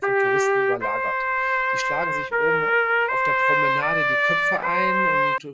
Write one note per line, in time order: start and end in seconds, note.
0.02 0.79 G4
0.80 2.31 C5
2.31 3.08 A#4
3.08 3.81 C5
3.81 4.58 D5
4.62 5.38 C5